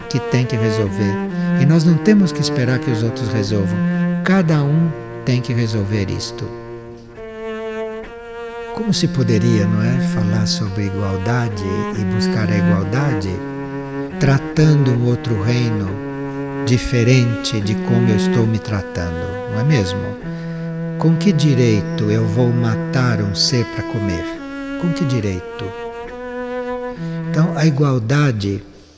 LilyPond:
\new Staff \with { instrumentName = "cello" } { \time 4/4 \tempo 4 = 69 ais8 a8 g8 f8 dis8 d8 dis8 c8 | f4 ais,2.~ | ais,16 a4 ais4 f4.~ f16~ | f16 ais4 gis8 fis8 f8 dis8 cis8.~ |
cis16 fis16 dis16 cis8 dis4 cis4 cis'8.~ | cis'16 fis4 b2 e8.~ | e2. e'4 | cis'4 ais4 b4 e4 | }